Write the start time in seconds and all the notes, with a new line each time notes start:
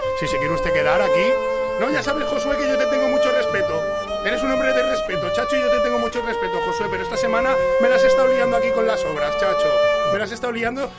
0.00 C5
2.04 D5
4.06 D#5
5.10 D5
6.12 A#4
7.13 C5
9.16 D5